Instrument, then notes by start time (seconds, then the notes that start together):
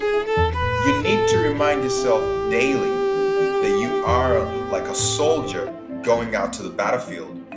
violin
0.00 G#4
0.26 A4
0.53 B4
1.03 A4
1.58 G4